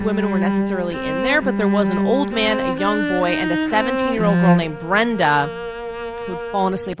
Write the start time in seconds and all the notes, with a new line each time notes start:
0.00 G3
0.92 C4
1.41 G3
2.31 C4
2.77 D4
3.23 D#4
3.70 C4
4.18 F3
4.61 A#3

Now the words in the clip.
women were necessarily in there, but there was an old man, a young boy, and a 17 year old girl named Brenda who had fallen asleep